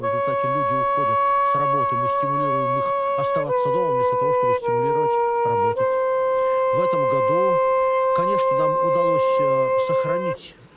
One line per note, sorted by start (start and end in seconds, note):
0.00 3.46 C#5
3.46 4.60 B4
4.60 5.75 A#4
5.75 10.36 C5